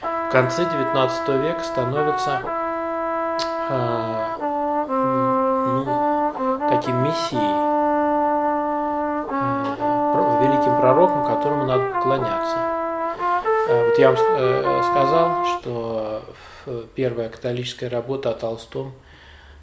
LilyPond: \new Staff \with { instrumentName = "trombone" } { \time 4/4 \tempo 4 = 123 e'1 | fis'4 e'2.~ | e'4 d'4 c'2 | d'4 c'8 d'8 e'4 d'4~ |
d'2. cis'4 | d'1 | g'8 f'8 e'2 f'8 a'8 | ais'4 a'8 g'8 f'2 | }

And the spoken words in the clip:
в конце XIX века становится э, ну, таким мессией, э, великим пророком, которому надо поклоняться– Э, вот я вам э, сказал, что первая католическая работа о Толстом э,